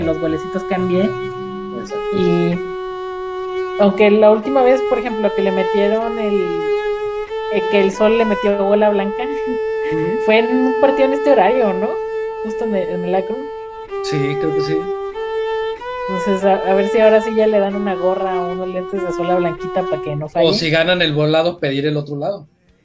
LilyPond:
\new Staff \with { instrumentName = "violin" } { \time 4/4 \tempo 4 = 95 fis'2. gis'4 | fis'2. gis'4 | a'4. gis'2 a'8~ | a'8 b'4 a'2~ a'8~ |
a'1~ | a'2 g'2 | a'4 b'4 a'2 | fis'2 f'4 fis'4 | }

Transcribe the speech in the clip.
los golecitos cambien. Y aunque la última vez, por ejemplo, que le metieron el eh, que el sol le metió bola blanca, fue en un partido en este horario, ¿no? Justo en el, en el acro. Sí, creo que sí. Entonces, a, ver si ahora sí ya le dan una gorra o unos lentes de sola blanquita para que no falle. O si ganan el volado, pedir el otro lado.